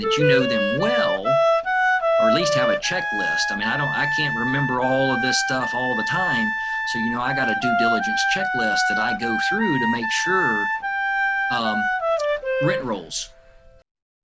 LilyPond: \new Staff \with { instrumentName = "clarinet" } { \time 4/4 \tempo 4 = 150 a'8 b'8 cis''4 d''4 e''4 | fis''4 e''4 d''4 gis''4~ | gis''4 a''2. | g''2 a''2~ |
a''2 g''4 f''4 | g''4 fis''2 g''4 | ais''4 a''2 g''4~ | g''4 fis''4 e''8 d''8 c''4 | }